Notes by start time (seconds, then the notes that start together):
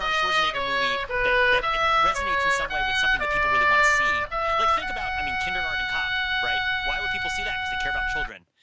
0.00 D#5
0.53 C#5
1.09 B4
1.61 E5
2.14 C#5
2.69 F#5
3.19 D5
4.31 E5
4.80 F#5